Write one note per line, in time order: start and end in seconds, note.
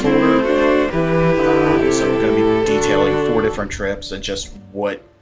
0.00 0.88 A3
0.00 0.44 C4
0.00 0.44 E4
0.00 0.90 C5
0.44 0.91 D4
0.44 0.88 F#4
0.90 1.36 E3
0.90 2.67 E4
0.90 2.66 G4
0.90 1.79 B4
1.36 1.80 D3
1.80 2.19 C3
1.80 3.57 A4
2.19 2.63 A2
2.67 3.56 D3
2.67 3.55 D4
2.67 3.56 F#4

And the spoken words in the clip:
holder. Um, so I'm going to be detailing four different trips and just what